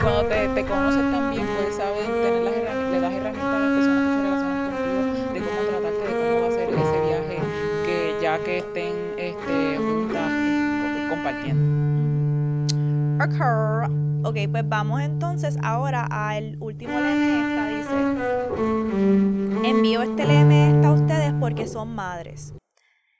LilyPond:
\new Staff \with { instrumentName = "double bass" } { \time 4/4 \tempo 4 = 89 ais8 c'8 cis'4 gis4 ais4 | c'4 cis'2 c'4 | gis4 ais4 dis4 gis4~ | gis2 cis'8 a8 d'4~ |
d'4 d2.~ | d1~ | d4 d'4. cis'8 b8 a8 | g4 a4 d2 | }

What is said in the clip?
cuando te, te conoces también, puedes saber, tener las herramientas, le das herramientas a las personas que se relacionan contigo de cómo tratarte, de cómo va a ser ese viaje que ya que estén este, juntas eh, co- compartiendo. Ok, pues vamos entonces ahora al último leme esta, dice. Envío este esta a ustedes porque son madres.